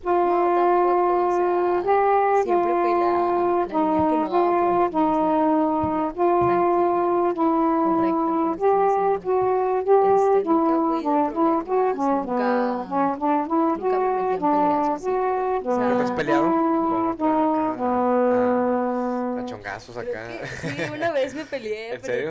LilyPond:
\new Staff \with { instrumentName = "saxophone" } { \time 4/4 \tempo 4 = 98 f'2. g'4 | f'2 dis'4 f'4 | dis'2 f'2 | e'2 g'4 fis'4 |
g'4 e'4 d'8 e'8 fis'8 cis'8 | b4 cis'8 d'8 e'8 fis'4 d'8~ | d'8 fis'4 b4 e'4. | dis'4 b2. | }